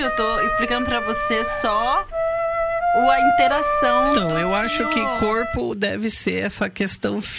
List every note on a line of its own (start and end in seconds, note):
0.02 0.66 D#5
0.66 2.05 D5
2.11 2.80 E5
2.80 3.49 F5
3.49 4.18 D5
4.18 5.58 E5